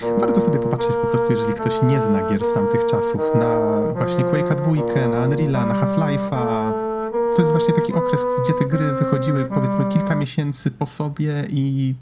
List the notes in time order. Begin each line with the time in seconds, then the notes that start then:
0.00 A#2
0.77 A#3
1.57 A3
2.39 A#3
3.15 D#3
3.94 F3
4.74 A#2
5.52 G3
6.32 A3
7.11 A#3
7.89 B3
8.70 C4
9.49 G3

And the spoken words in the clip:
Warto sobie popatrzeć po prostu, jeżeli ktoś nie zna gier z tamtych czasów, na właśnie Quake'a 2, na Unreal'a, na Half-Life'a. To jest właśnie taki okres, gdzie te gry wychodziły powiedzmy kilka miesięcy po sobie i